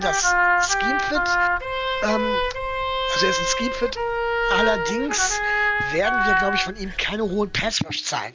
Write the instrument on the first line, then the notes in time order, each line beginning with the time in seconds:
oboe
0.00 G4
0.22 F4
0.68 G4
1.13 F4
1.60 C5
2.07 B4
2.54 C5
3.95 A#4
5.09 G#4
5.17 F#4
5.29 G#4
6.03 F#4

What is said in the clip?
das Scheme-Fit. Ähm, also er ist ein Scheme-Fit. Allerdings werden wir, glaube ich, von ihm keine hohen Pass-Rush-Zahlen